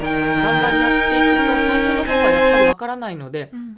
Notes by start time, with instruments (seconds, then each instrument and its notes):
0.00 cello D#3, viola D#4, violin A#4 G5
0.70 cello D#4
1.36 cello C#4
2.05 cello C4, violin C5 G#5